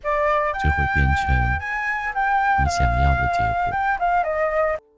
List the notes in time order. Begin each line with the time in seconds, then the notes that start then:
0.03 D5
0.53 G5
1.59 G#5
2.14 G5
2.65 F5
3.71 G5
3.99 F5
4.23 D#5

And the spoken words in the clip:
就会变成你想要的结果。